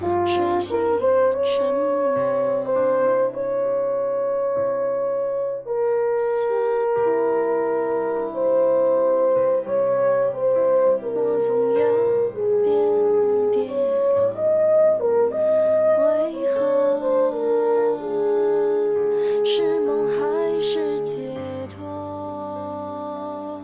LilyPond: \new Staff \with { instrumentName = "horn" } { \time 4/4 \tempo 4 = 90 f'4 ais'8 c''8 cis''2 | c''4 cis''2.~ | cis''8 ais'2.~ ais'8~ | ais'8 c''2 cis''4 c''8~ |
c''8 ais'2 gis'4.~ | gis'8 cis''4 dis''4 ais'8 dis''4~ | dis''8 cis''4 c''8 ais'4 gis'4~ | gis'1 | }